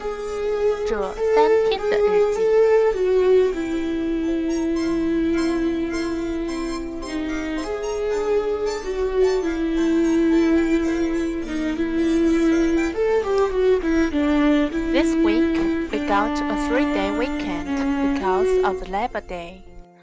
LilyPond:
\new Staff \with { instrumentName = "viola" } { \time 4/4 \tempo 4 = 102 gis'2 a'4 gis'4 | a'4 fis'4 e'2~ | e'1 | dis'4 gis'2 fis'4 |
e'2.~ e'8 dis'8 | e'2 a'8 g'8 fis'8 e'8 | d'4 e'2 d'4~ | d'2 cis'4 fis'4 | }